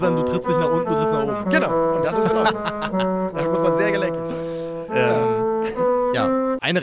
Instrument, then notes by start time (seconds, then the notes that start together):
bassoon
0.00 B2
0.43 B3
0.84 A3
1.26 G#3
1.44 F#3
1.66 E3
2.10 A3
2.52 G#3
2.91 F#3
3.32 E3
4.87 A3
5.74 B3
6.16 C4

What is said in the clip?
sein, du trittst nicht nach unten, du trittst nach oben. Genau. Und das ist in Ordnung. Dafür muss man sehr gelenkig sein. Ähm, ja. Eine